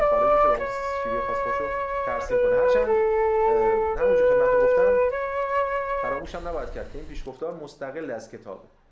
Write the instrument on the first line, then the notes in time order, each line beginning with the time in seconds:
flute
0.00 D5
0.58 C#5
2.28 B4
2.85 A4
3.98 B4
5.10 C#5